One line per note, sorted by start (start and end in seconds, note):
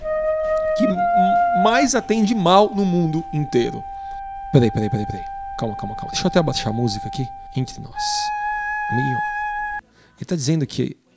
0.00 0.91 D#5
0.91 1.85 F5
1.85 7.93 G5
7.93 9.79 G#5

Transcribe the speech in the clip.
que mais atende mal no mundo inteiro. Peraí, peraí, peraí, peraí. Calma, calma, calma. Deixa eu até abaixar a música aqui entre nós. Amiguinho, ele tá dizendo que